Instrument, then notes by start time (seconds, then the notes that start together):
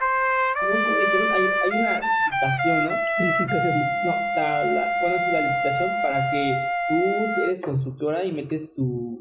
trumpet
0.00 C5
0.54 D5
1.70 F5
2.01 A5
2.31 G5
2.58 F5
2.89 E5
3.48 F5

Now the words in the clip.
¿cómo, cómo dijeron? Hay, hay una citación, ¿no? Licitación. No, la, la- bueno, sí, la licitación para que tú eres constructora y metes tu,